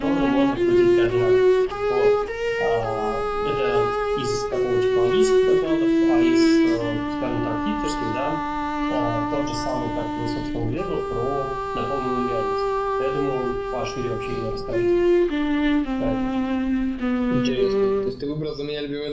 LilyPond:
\new Staff \with { instrumentName = "viola" } { \time 4/4 \tempo 4 = 106 cis'4 f'4 fis'4 gis'4 | ais'4 gis'2. | fis'2 e'2 | d'1~ |
d'2. g'4~ | g'1~ | g'2 f'4 d'4 | c'2 b4 g4 | }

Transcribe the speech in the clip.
тоже можно крутить координатор. Вот. А, это из такого технологических докладов, а из, э, скажем так, хипстерских, да, а, тот же самый, как и, собственно, у Глеба, про наполненную реальность. Я думаю, он пошире вообще расскажет про это. Интересно. То есть ты выбрал за меня любимый